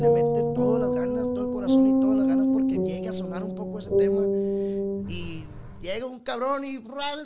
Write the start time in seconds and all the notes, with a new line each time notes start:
0.00 A#3
0.55 B3
1.66 C4
2.73 F#3
3.90 G3